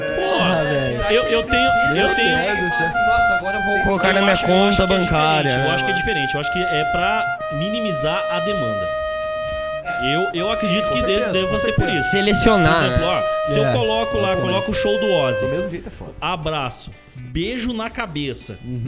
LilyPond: \new Staff \with { instrumentName = "clarinet" } { \time 4/4 \tempo 4 = 122 cis''2 dis''4 f''4 | g''4 gis''4 f''4 g''4 | f''2. g''4~ | g''4 f''2 dis''4~ |
dis''1 | f''4 dis''2 cis''4 | fis''4 f''4 dis''2 | cis''2 c''2 | }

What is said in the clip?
Porra, velho. Será que Eu- eu tenho- eu tenho- e assim, Nossa, agora eu vou Eu colocar Eu na minha eu conta é bancária. diferente, né, Eu acho que é diferente. Eu acho que é pra minimizar a demanda. Eu, eu acredito que certeza, deve, deva ser por isso. Selecionar. Por exemplo, né? ó, se É, eu coloco lá, coloco o show do Ozzy, Do mesmo jeito é foda. abraço, beijo na cabeça